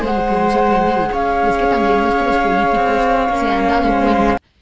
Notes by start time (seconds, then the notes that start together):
0.00 G#3 G#4 C5 F#5
1.11 C#4 C#5 F5
2.75 C4
3.28 A#3 C#4
3.82 G#3 C5